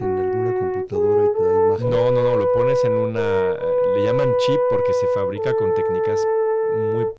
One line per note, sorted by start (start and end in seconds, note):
0.00 0.88 F#4
0.91 1.34 G#4
1.34 1.78 A4
1.81 3.14 B4
3.14 3.57 A#4
3.57 5.35 B4
5.35 7.14 A4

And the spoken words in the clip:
en alguna computadora y te da imagen. No, no, no, lo pones en una. Le llaman chip porque se fabrica con técnicas muy